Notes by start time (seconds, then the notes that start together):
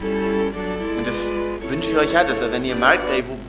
0.00 G3 C#4 E4 A4
0.51 F#3 D4 A4 D5
0.79 G#3 E4
1.07 F4 B4
1.59 A3 E4 A4 C#5
2.65 B3 D4 G4 D5
2.96 F#4